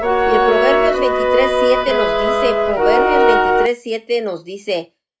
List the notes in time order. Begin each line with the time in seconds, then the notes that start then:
0.00 A#3 F#4 C#5 F#5
0.50 E5
0.92 B3 B4 D#5
1.85 G#3 G#4 E5
2.75 D#3 F#4 A#4 F#5